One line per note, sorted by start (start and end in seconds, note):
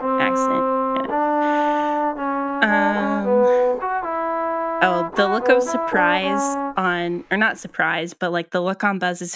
0.00 1.08 C4
1.09 2.15 D4
2.15 2.68 C#4
2.68 2.95 D4
2.99 3.23 C#4
3.23 3.77 B3
3.81 4.03 F#4
4.03 5.11 E4
5.16 5.40 F#4
5.40 5.65 B3
5.65 5.92 E4
5.94 6.21 D4
6.21 6.75 C#4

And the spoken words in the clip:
accent. Yeah. Um Oh, the look of surprise on, or not surprise, but like the look on Buzz's